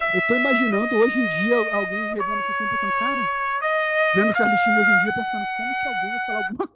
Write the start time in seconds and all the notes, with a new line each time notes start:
0.00 E5
0.72 D#5
2.18 C#5
3.61 D#5
4.34 F5
5.06 F#5